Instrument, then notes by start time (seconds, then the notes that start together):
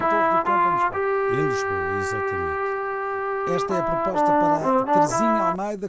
trombone
0.00 E4
0.45 F4
0.93 G4
3.69 E4
4.13 D4
4.63 C4
4.86 D4
5.10 E4